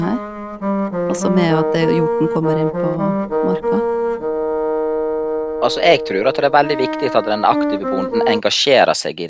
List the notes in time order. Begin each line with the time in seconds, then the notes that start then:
0.00 G#3
0.60 G3
0.91 F3
1.19 G3
1.47 D#3
1.79 A#3
2.42 D#3
2.72 F3
2.97 G3
3.29 D#3
3.61 A#3
4.19 D#3
6.61 D#4
7.50 D4
7.82 C4
8.10 A#3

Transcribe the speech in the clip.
her? Altså med at hjorten kommer inn på marka? Altså, Jeg tror at det er veldig viktig at den aktive bonden engasjerer seg i